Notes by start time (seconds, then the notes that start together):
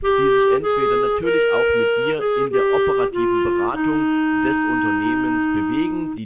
0.02 G4
0.60 G#4
1.22 A#4
2.18 G#4
2.50 G4
3.11 F4
3.71 D#4